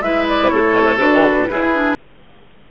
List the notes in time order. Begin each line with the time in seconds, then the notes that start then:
0.00 G#3 E4 B4 E5
0.28 D5
0.49 A3 A4 C#5
0.97 D4 F#4 B4
1.50 E4 G#4
1.74 D4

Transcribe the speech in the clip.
و به طلب آب می‌رفت.